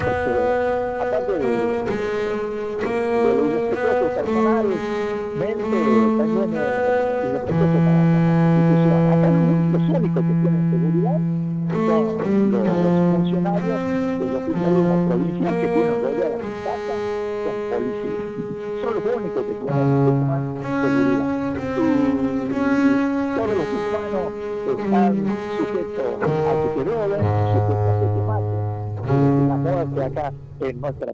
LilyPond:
\new Staff \with { instrumentName = "double bass" } { \time 4/4 \tempo 4 = 64 b4. ais8 gis4 ais4 | b8 a8 gis4 a4 b4 | e1~ | e8 a8 g8 f4 c'4 f8~ |
f8 ais4 gis2~ gis8~ | gis4 cis4 cis'4 c'4 | cis'4 gis4. g8 gis4 | dis4 gis,2 cis4 | }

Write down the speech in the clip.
porque, aparte de, de, lo irrespetuoso personalmente, también eh, irrespetuoso para con las instituciones. Acá los, los únicos que tienen seguridad son los funcionarios del oficialismo provincial que tienen rodeadas sus casas con policía. Son los únicos que tienen en Tucumán seguridad. Y todos los tucumanos están sujetos a que te roben, sujetos a que te maten. Eh, la muerte acá en nuestra